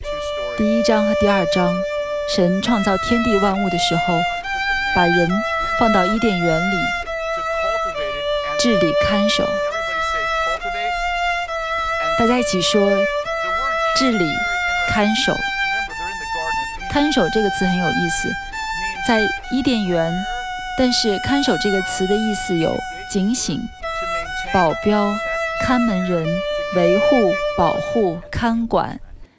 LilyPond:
\new Staff \with { instrumentName = "violin" } { \time 4/4 \tempo 4 = 68 d''2. e''4 | f''4 g''4 e''4 f''4 | e''4 d''2 e''4 | f''4 e''4 d''4 e''4 |
f''4 g''4 a''4 g''4~ | g''4 a''8 g''8 fis''2~ | fis''2. e''8 fis''16 g''16 | e''4.~ e''16 d''2~ d''16 | }